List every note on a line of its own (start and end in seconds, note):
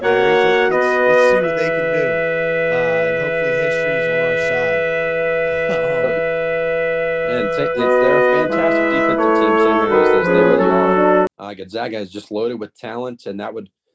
0.00 0.71 A#3
0.00 1.42 F#4
0.00 0.71 C#5
0.00 0.71 F#5
0.71 1.40 B3
0.71 9.53 B4
0.71 1.41 D#5
1.40 7.75 E3
1.40 7.74 G#4
1.40 7.77 E5
7.74 8.46 B3
7.74 8.45 F#4
7.74 8.49 D#5
8.48 9.17 G#3
8.48 9.87 E4
8.48 9.17 E5
9.17 9.87 A3
9.17 9.88 C#5
9.54 10.25 A4
9.87 10.21 D#3
9.87 10.23 F#4
9.87 10.58 B4
10.21 10.57 F3
10.21 10.95 C#4
10.21 10.60 G#4
10.57 11.27 F#3
10.57 11.27 F#4
10.57 11.27 A4
10.95 11.27 D4